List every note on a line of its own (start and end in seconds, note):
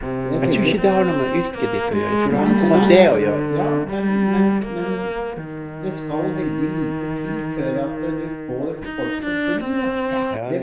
0.01 0.77 C3
0.77 1.53 C4
1.53 1.92 A#3
1.92 2.30 G#3
2.31 3.08 G3
3.10 3.87 D3
3.87 4.62 G3
4.62 5.36 A#3
5.36 8.83 D#3
8.85 9.22 D#4
9.22 9.60 D4
9.60 10.37 C4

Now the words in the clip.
Jeg tror ikke det har noe med yrket ditt å gjøre. Jeg tror det har noe nei, med det nei. å gjøre. Ja, men, men, men det skal veldig lite til før at eh, du får folk på glid. Ja, Det